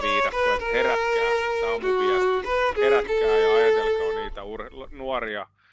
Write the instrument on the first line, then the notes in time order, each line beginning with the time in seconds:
violin
0.00 C#5
0.31 B4
0.59 A#4
1.82 F#4
2.44 B4
2.75 G#4
3.07 A4